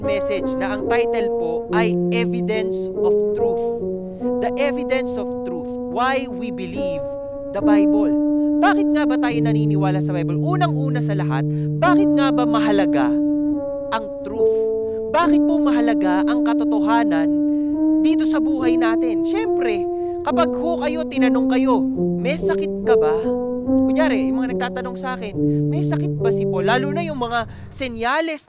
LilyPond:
\new Staff \with { instrumentName = "tuba" } { \time 4/4 \tempo 4 = 71 cis'8 c'8 ais4 f4 fis8 gis8 | ais8 fis8 b2. | cis'4 d'2 d4~ | d2 d'2 |
cis'4 a4 d'2~ | d'4 dis'4 e'4 f'4 | b4 c'4 f8 g8 a8 b8 | c'4 fis4 d4 g4 | }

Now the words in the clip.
message na ang title po ay Evidence of Truth. The Evidence of Truth. Why we believe the Bible. Bakit nga ba tayo naniniwala sa Bible? Unang-una sa lahat, bakit nga ba mahalaga ang truth? Bakit po mahalaga ang katotohanan dito sa buhay natin? Siyempre, kapag ho kayo, tinanong kayo, may sakit ka ba? Kunyari, yung mga nagtatanong sa akin, may sakit ba si Paul? Lalo na yung mga senyales